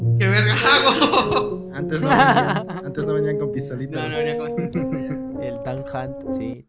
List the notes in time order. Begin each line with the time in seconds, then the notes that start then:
0.00 A#2
0.60 A#3
1.20 G#3
1.48 F#3
1.77 F3
2.38 F#3
3.00 G#3
3.55 C#3
4.12 A#3
4.74 C4
5.34 C#4
6.26 C4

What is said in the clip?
¿qué verga hago? Antes no venían, antes no venían con pistolitas. no, no venía con pistolita ya. El Dan Hunt, sí.